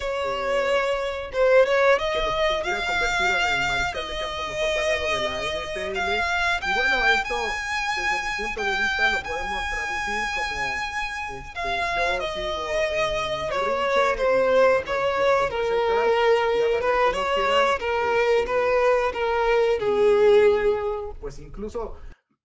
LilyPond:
\new Staff \with { instrumentName = "violin" } { \time 4/4 \tempo 4 = 91 cis''2 c''8 cis''8 dis''4 | f''2 dis''2~ | dis''4 f''4 g''4 gis''4~ | gis''4 g''4 gis''2~ |
gis''4. f''4 dis''4.~ | dis''8 cis''4 c''4 cis''4 ais'8~ | ais'4. b'8 cis''4 ais'4 | b'4 ais'4 gis'2 | }